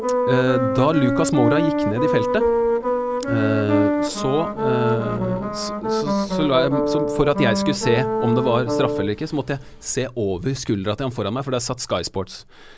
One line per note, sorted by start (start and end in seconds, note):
0.00 0.43 B3
0.46 0.88 C4
0.88 1.31 C#4
1.31 1.95 D4
1.95 2.38 B3
2.38 2.81 A#3
2.81 3.22 B3
3.22 3.65 C#4
3.67 4.10 D4
4.14 4.55 G#3
4.55 4.98 A3
4.98 5.19 G#3
5.19 5.40 F#3
5.40 5.82 G#3
5.82 6.04 A3
6.05 6.26 G3
6.29 6.50 F#3
6.50 6.69 E3
6.69 7.33 D3
7.33 7.77 G3
7.80 8.64 A3
8.64 9.07 D3